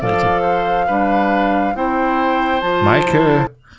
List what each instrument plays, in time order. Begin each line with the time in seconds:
0.00 bassoon F3, clarinet A4, oboe D5, flute F5
0.41 oboe C5
0.86 bassoon G3, clarinet D4, oboe B4
1.74 bassoon C4, clarinet E4, oboe C5, flute G5
2.61 bassoon F3, clarinet F4, flute A5
3.05 clarinet E4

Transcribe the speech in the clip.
meinte. Michael